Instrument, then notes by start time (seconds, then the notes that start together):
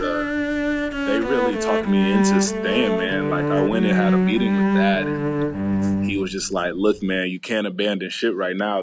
cello
0.00 D4
0.92 C#4
1.22 B3
1.53 A3
1.84 G3
2.47 A3
3.10 D3
3.71 F#3
4.35 G3
4.94 D3
5.53 G2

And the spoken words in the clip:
Uh, they really talked me into staying, man. Like I went and had a meeting with that, and he was just like, "Look, man, you can't abandon shit right now.